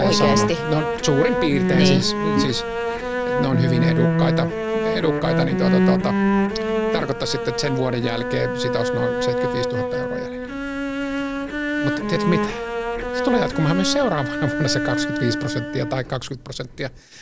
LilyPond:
\new Staff \with { instrumentName = "cello" } { \time 4/4 \tempo 4 = 120 gis4 ais4 b4 fis4 | gis4 ais4 b4 e4~ | e4 a4 d8 e8 fis4 | g4 a4 ais2 |
b1~ | b4 cis'2 d'4 | gis4 ais4 b4 cis'4 | d'1 | }